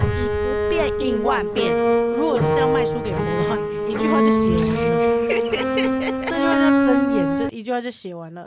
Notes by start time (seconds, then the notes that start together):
0.00 G#3
1.59 A#3
2.39 D#3
3.17 G#3
3.98 A3
4.74 A#3
5.54 C4
6.32 C#4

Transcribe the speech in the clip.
以不变应万变。如果是要卖书给佛的话，一句话就写完了。那句话叫真言，就一句话就写完了。